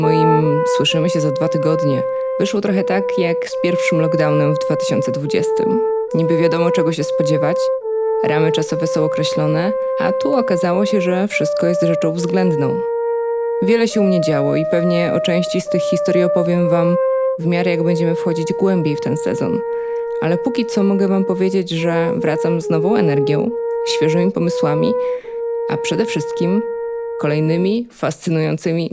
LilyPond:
\new Staff \with { instrumentName = "horn" } { \time 4/4 \tempo 4 = 69 a'8 b'8 c''2 b'4 | c''2 a'4 b'4 | c''4 a'4 c''2~ | c''4 d''4 ais'2 |
dis''2 d''4 c''4 | ais'1~ | ais'4 b'8 ais'8 gis'4 ais'4 | b'4 ais'2. | }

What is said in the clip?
moim słyszymy się za dwa tygodnie. Wyszło trochę tak jak z pierwszym lockdownem w 2020. Niby wiadomo czego się spodziewać, ramy czasowe są określone, a tu okazało się, że wszystko jest rzeczą względną. Wiele się u mnie działo i pewnie o części z tych historii opowiem Wam w miarę jak będziemy wchodzić głębiej w ten sezon. Ale póki co mogę Wam powiedzieć, że wracam z nową energią, świeżymi pomysłami, a przede wszystkim kolejnymi fascynującymi